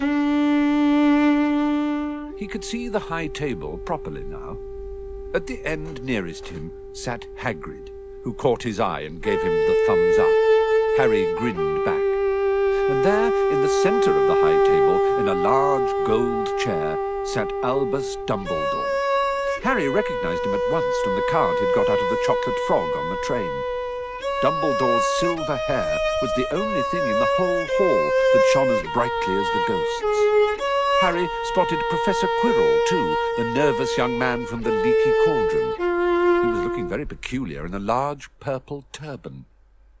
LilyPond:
\new Staff \with { instrumentName = "violin" } { \time 4/4 \tempo 4 = 52 d'2 g'2~ | g'1 | a'2 g'2~ | g'1 |
cis''4 b'2.~ | b'4 cis''4 dis''4 cis''4 | c''4 ais'4 gis'8 cis''8 ais'4~ | ais'2 a'4 f'4 | }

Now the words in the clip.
He could see the high table properly now. At the end nearest him sat Hagrid, who caught his eye and gave him the thumbs up. Harry grinned back. And there, in the centre of the high table, in a large gold chair, sat Albus Dumbledore. Harry recognized him at once from the card he'd got out of the chocolate frog on the train. Dumbledore's silver hair was the only thing in the whole hall that shone as brightly as the ghosts. Harry spotted Professor Quirrell, too, the nervous young man from the leaky cauldron. He was looking very peculiar in a large purple turban.